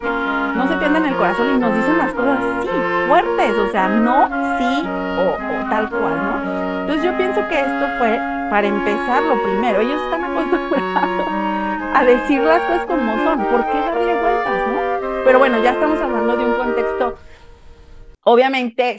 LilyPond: <<
  \new Staff \with { instrumentName = "flute" } { \time 4/4 \tempo 4 = 112 ais'4. c''8 cis''4 c''4 | ais'4 c''4 cis''4 dis''4 | f''4 dis''2 cis''4 | dis''2 f''2 |
gis''4 ais''4 gis''2 | ais''2 gis''4 g''4 | gis''4 g''4 f''4 g''8 f''8 | dis''2 d''4 dis''4 | }
  \new Staff \with { instrumentName = "oboe" } { \time 4/4 f'4 fis'4 ais'4 a'4 | f'4 a'4 ais'4 gis'8 fis'8 | f'4 ais'4 gis'8 fis'8 f'4 | ais'4 gis'2. |
cis''2 dis''4 cis''4~ | cis''2 c''4 cis''4 | c''4 ais'8 c''8 d''2 | c''2 ais'2 | }
  \new Staff \with { instrumentName = "clarinet" } { \time 4/4 cis'4. dis'8 f'8 fis'8 c'8 dis'8 | cis'4 f'2 dis'4 | cis'2 c'4 cis'4~ | cis'4 c'4 cis'2 |
f'4 fis'2 f'4 | fis'8 f'8 dis'2 ais'4 | dis'8 f'8 g'8 a'8 ais'8 gis'8 g'4~ | g'4 f'2 g'4 | }
  \new Staff \with { instrumentName = "bassoon" } { \time 4/4 ais8 gis8 fis4 f8 dis8 f4 | ais,4 f4 ais4 c'4 | cis'4 fis4 gis4 ais8 gis8 | fis4 gis4 cis2 |
cis'4 ais4 b4 cis'4 | fis4 g4 gis4 ais4 | c'8 d'8 dis'4 ais4 b4 | c'8 ais8 a4 ais4 dis4 | }
>>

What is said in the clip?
qué, no se tientan el corazón y nos dicen las cosas sí, fuertes, o sea, no, sí o, o tal cual, ¿no? Entonces yo pienso que esto fue, para empezar, lo primero, ellos están acostumbrados a decir las cosas como son, ¿por qué darle vueltas, no? Pero bueno, ya estamos hablando de un contexto obviamente,